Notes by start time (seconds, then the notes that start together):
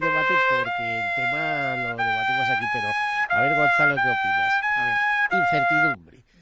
0.01 C5
0.64 F5
1.97 G5
2.60 G#5
3.29 F5
3.96 G5
4.62 G#5
5.30 F5